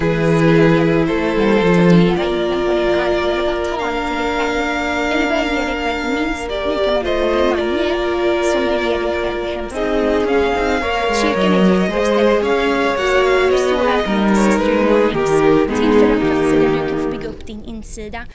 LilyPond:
<<
  \new Staff \with { instrumentName = "violin" } { \time 4/4 \tempo 4 = 111 b'2 c''2 | d''2. f''4~ | f''1 | d''4 dis''4 d''2~ |
d''2 dis''4 f''4~ | f''4 dis''2 f''4 | fis''8 f''8 dis''4. cis''8 b'4 | ais'4 gis'4 g'2 | }
  \new Staff \with { instrumentName = "violin" } { \time 4/4 gis'2 a'2 | ais'1~ | ais'1~ | ais'4 c''4 ais'2~ |
ais'2 gis'2 | cis''2 c''4 cis''4~ | cis''4. b'8 ais'4. gis'8 | g'4 dis'2. | }
  \new Staff \with { instrumentName = "viola" } { \time 4/4 e'2. f'4~ | f'2. d'4~ | d'1 | g'4 f'2.~ |
f'2 dis'4 cis'8 dis'8 | ais'2 gis'2 | fis'4. gis'8 dis'2~ | dis'4 b4 ais2 | }
  \new Staff \with { instrumentName = "cello" } { \time 4/4 e2 a8 g8 f4 | ais1~ | ais1~ | ais4 a4 ais2~ |
ais2 c'4 cis'8 c'8 | ais8 gis8 fis4 gis4 cis'4 | ais4 b4 g4 gis4 | dis4 gis4 dis2 | }
>>